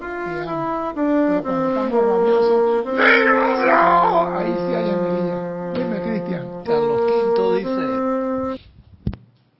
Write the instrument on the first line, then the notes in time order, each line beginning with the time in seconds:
bassoon
0.00 F4
0.46 E4
0.95 D4
1.43 C4
1.90 A#3
2.84 C4
3.80 F3
6.65 A#3
7.61 C4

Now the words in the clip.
te amo. Pero cuando estamos rabiosos, ¡Dígamelo! ahí sí hay energía. Dime, Cristian. Carlos V dice,